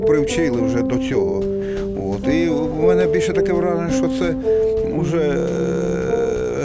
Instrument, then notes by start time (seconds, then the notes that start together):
tuba
0.00 A3
0.29 B3
0.57 C4
1.11 G3
2.23 C4
2.47 B3
2.77 A3
3.32 G3
3.88 C4
4.42 A3
4.95 F3
6.07 A#3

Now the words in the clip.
привчили вже до цього? От. І в мене більше таке враження, що це вже е,